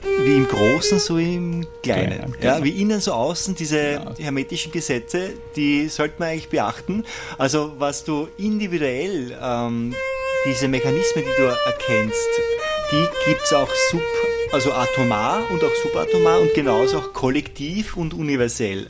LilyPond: \new Staff \with { instrumentName = "violin" } { \time 4/4 \tempo 4 = 112 g'4 c''8 gis'8 ais'2~ | ais'1~ | ais'1~ | ais'1~ |
ais'2~ ais'8 c''4. | ais'4 c''8 d''8 c''8 ais'4 dis''8 | d''8 c''8 d''8 c''8 ais'4 c''4~ | c''8 ais'4. a'4 g'4 | }